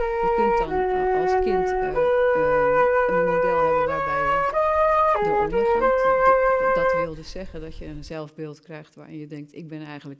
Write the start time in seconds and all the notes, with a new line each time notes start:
0.00 A#4
0.66 F#4
1.94 B4
3.87 C#5
4.52 D#5
5.15 G#4
5.52 A#4
5.80 C5